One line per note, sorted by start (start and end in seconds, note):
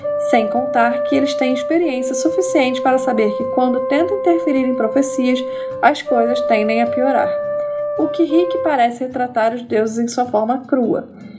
0.00 1.79 D5
1.82 6.05 C5
6.05 8.29 D5
8.29 8.74 C5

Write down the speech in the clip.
Sem contar que eles têm experiência suficiente para saber que quando tentam interferir em profecias, as coisas tendem a piorar. O que Rick parece retratar os deuses em sua forma crua